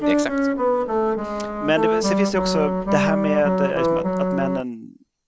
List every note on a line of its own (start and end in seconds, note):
0.00 0.26 D4
0.26 0.55 C#4
0.56 0.85 B3
0.87 1.15 A3
1.15 1.73 G#3
1.74 2.02 A3
2.02 2.31 G3
2.33 2.85 F#3
2.85 3.42 G3
3.43 3.72 F#3
3.74 4.03 E3
4.03 4.60 F#3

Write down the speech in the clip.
exakt. Men det, så finns det också det här med liksom att, att männen